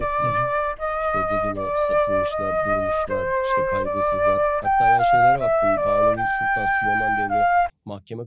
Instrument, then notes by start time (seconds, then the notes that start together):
flute
0.00 D5
0.78 D#5
1.55 D5
2.30 D#5
3.08 C5
3.85 D5
4.64 G5
4.98 F5
5.39 E5
5.76 D5
6.16 G5
7.29 F5